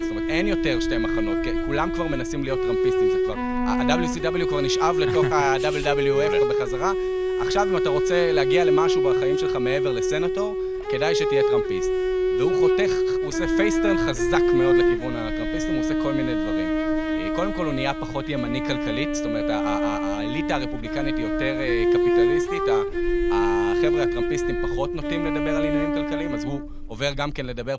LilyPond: \new Staff \with { instrumentName = "viola" } { \time 4/4 \tempo 4 = 72 e'2. fis'4 | b4 fis'2 gis'4 | fis'1~ | fis'4 gis'4 fis'2 |
e'4 f'4 dis'2~ | dis'2 d'2~ | d'4 dis'4 f'4 g'8 f'8~ | f'2 d'2 | }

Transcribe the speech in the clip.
זאת אומרת, אין יותר שתי מחנות, כולם כבר מנסים להיות טראמפיסטים, זה כבר, ה-WCW כבר נשאב לתוך. ה-WWF בחזרה. עכשיו, אם אתה רוצה להגיע למשהו בחיים שלך מעבר לסנטור, כדאי שתהיה טראמפיסט. והוא חותך, הוא עושה face turn חזק מאוד לכיוון הטראמפיסטים, הוא עושה כל מיני דברים. אה, קודם כל, הוא נהיה פחות ימני כלכלית, זאת אומרת, האליטה הרפובליקנית היא יותר אה, קפיטליסטית, החבר'ה הטראמפיסטים פחות נוטים לדבר על עניינים כלכליים, אז הוא עובר גם כן לדבר